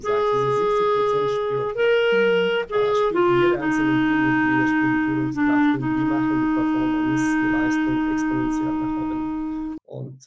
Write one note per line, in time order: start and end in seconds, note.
0.03 1.75 G#4
1.75 2.64 A#4
2.69 3.13 G#4
3.13 3.57 F4
3.58 5.33 D#4
5.33 5.78 D4
5.78 9.78 D#4